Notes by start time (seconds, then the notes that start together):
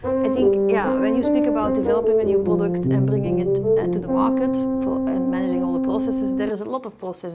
0.04 C4
0.40 G3
0.83 C4
1.22 D4
1.63 C4
1.84 A#3
2.02 A3
2.24 G3
2.45 F3
2.83 C3
3.24 F3
3.44 G3
3.63 A3
3.81 F3
4.07 C4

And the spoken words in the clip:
I think, yeah, when you speak about developing a new product and bringing it uh, to the market for, and managing all the processes, there is a lot of process